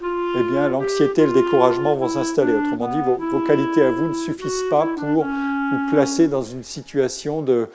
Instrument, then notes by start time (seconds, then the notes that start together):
clarinet
0.00 F4
0.76 G4
1.15 F4
1.97 E4
2.37 D4
2.77 B3
3.17 E4
4.38 F#4
4.76 E4
4.96 D4
5.17 C#4